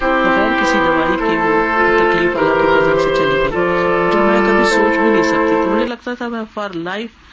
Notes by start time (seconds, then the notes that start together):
0.00 C4 E4 G4 C5
0.59 B3
1.19 A3 A4
1.75 F4
2.33 E3 G4 A#4
2.96 C5
3.50 F3 F4 A4 D5
4.14 G3
4.69 A3 E4 C5